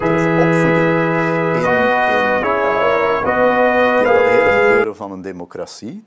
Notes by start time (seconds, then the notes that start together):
0.00 E3 G#4 B4 E5
1.62 B3 F#4 D#5
2.41 C#4 E4 G#4 C#5
2.81 A#4
3.24 B3 F#4 B4 D#5
4.04 A#3 G#4 F5
4.47 G#3